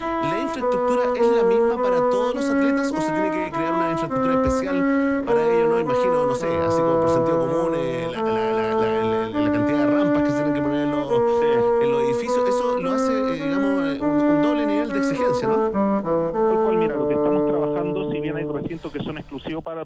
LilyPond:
\new Staff \with { instrumentName = "bassoon" } { \time 4/4 \tempo 4 = 103 e'4 b4 ais4 b4 | cis'4 dis'4 e'4 c'4 | cis'4 ais4 b4 e4~ | e2 a2 |
d'2. ais4~ | ais4 b4 c'4 cis'4 | d'4. cis'8 b8 a8 g8 e8 | a4 d2. | }